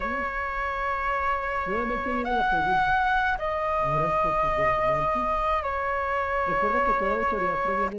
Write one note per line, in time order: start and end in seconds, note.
0.00 2.24 C#5
2.24 3.37 F#5
3.38 5.62 D#5
5.62 7.89 C#5